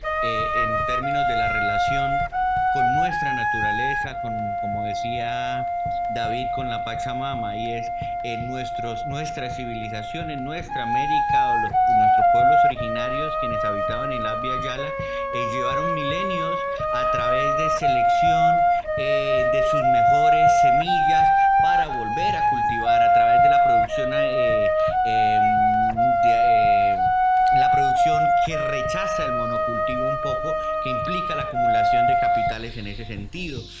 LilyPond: \new Staff \with { instrumentName = "flute" } { \time 4/4 \tempo 4 = 59 dis''4 f''4~ f''16 fis''8. gis''4 | f''1~ | f''2~ f''8 gis''4 fis''8 | f''8 dis''2 cis''4.~ |
cis''8 dis''4 f''4 dis''4 f''8~ | f''8 g''4 gis''4 f''4 dis''8~ | dis''8 fis''4 f''4 fis''4 f''8 | dis''2. f''4 | }